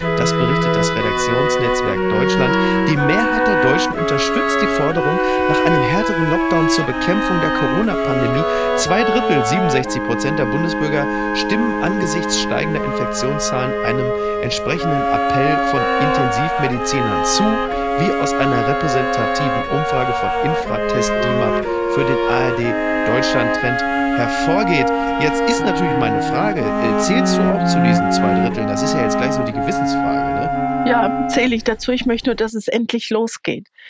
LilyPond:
<<
  \new Staff \with { instrumentName = "flute" } { \time 4/4 \tempo 4 = 61 e''4 dis''4 cis''4 b'4 | e''4 fis''4 gis''2 | e''4 fis''4 gis''2~ | gis''4 dis''2 f''4 |
fis''4 gis''4 f''2 | fis''4 dis''4 cis''4 dis''4 | f''2 fis''4 dis''4 | f''4 dis''4 f''2 | }
  \new Staff \with { instrumentName = "oboe" } { \time 4/4 b'2 ais'4 fis'4 | cis''4 b'4. cis''8 dis''4 | cis''2 c''2~ | c''2. cis''4~ |
cis''4 dis''4 cis''2~ | cis''4 c''4 ais'4 gis'4~ | gis'4 ais'2 gis'4~ | gis'1 | }
  \new Staff \with { instrumentName = "clarinet" } { \time 4/4 gis'4 fis'4. e'8 dis'4 | gis'4 fis'4 e'4 dis'4 | gis'4 a'4 dis'2~ | dis'4 gis'2. |
ais'4 gis'2. | ais'4 gis'8 fis'8 f'4 dis'4 | cis'2. c'4 | cis'4 c'4 cis'4 c'4 | }
  \new Staff \with { instrumentName = "cello" } { \time 4/4 e4 b4 fis4 b4 | cis'4 dis'4 e'4 c'4 | cis'8 b8 a4 gis2~ | gis2. cis'4 |
c'8 ais8 c'4 cis'4 c'4 | ais4 gis4 ais4 c'4 | cis'4 ais4 dis4 gis8 fis8 | f8 fis8 gis4 cis2 | }
>>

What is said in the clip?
Das berichtet das Redaktionsnetzwerk Deutschland. Die Mehrheit der Deutschen unterstützt die Forderung nach einem härteren Lockdown zur Bekämpfung der Corona-Pandemie. Zwei Drittel, 67 Prozent der Bundesbürger stimmen angesichts steigender Infektionszahlen einem entsprechenden Appell von Intensivmedizinern zu, wie aus einer repräsentativen Umfrage von Infratest DIMAP für den ARD Deutschland-Trend hervorgeht. Jetzt ist natürlich meine Frage, äh, zählst du auch zu diesen zwei Dritteln? Das ist ja jetzt gleich so die Gewissensfrage, ne? Ja, zähle ich dazu. Ich möchte nur, dass es endlich losgeht.